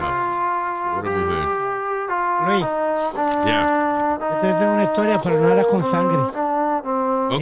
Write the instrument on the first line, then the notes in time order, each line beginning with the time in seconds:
trombone
0.00 F4
1.04 G4
2.08 F4
2.61 D#4
3.16 D4
4.20 D#4
5.26 A#3
5.80 C4
6.33 D4
6.83 C4